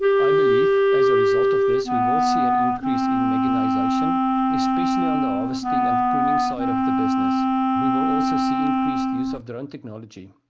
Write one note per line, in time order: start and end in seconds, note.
0.00 1.85 G4
1.85 2.78 B3
2.81 5.62 C4
5.62 6.55 B3
6.56 9.37 C4